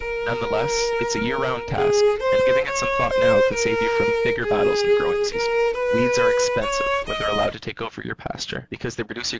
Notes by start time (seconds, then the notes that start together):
0.00 A#4
1.76 G#4
2.20 C5
2.66 C#5
3.10 C5
3.51 A#4
4.42 G#4
5.31 A#4
5.73 B4
6.60 C#5
7.06 D#5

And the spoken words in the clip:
Nonetheless, it's a year-round task, and giving it some thought now can save you from bigger battles in the growing season. Weeds are expensive when they're allowed to take over your pasture because they reduce your